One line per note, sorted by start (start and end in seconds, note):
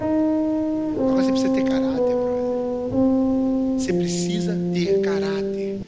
0.00 0.97 D#4
0.97 1.94 C4
1.94 2.90 B3
2.91 3.88 C4
3.88 4.84 F3
4.84 5.81 G3